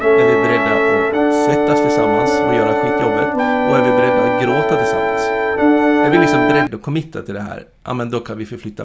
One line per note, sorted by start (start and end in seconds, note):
0.00 1.11 A3
0.00 1.12 C#4
0.00 3.34 A4
0.00 1.11 E5
1.12 2.23 D4
1.12 4.46 D4
1.12 3.35 F#5
2.24 3.33 C#4
3.33 4.44 B3
3.33 4.44 B4
3.33 5.57 G5
4.44 5.55 C#4
4.44 5.56 E4
4.44 6.67 A4
5.56 6.11 D4
5.56 6.67 D4
5.56 6.11 F#5
6.11 6.67 E4
6.11 6.66 G5